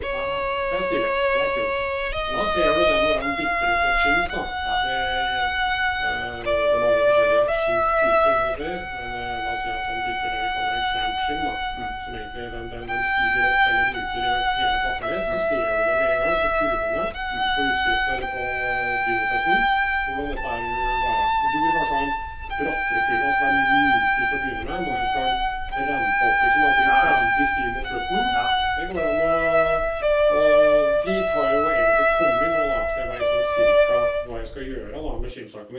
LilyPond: \new Staff \with { instrumentName = "violin" } { \time 4/4 \tempo 4 = 56 cis''2 dis''4 f''4 | fis''2 d''4 e''4 | fis''1 | g''4 fis''4 e''2 |
fis''4 g''2 a''4~ | a''4 g''2 fis''4 | g''2 fis''4 e''4 | d''4 e''2 d''4 | }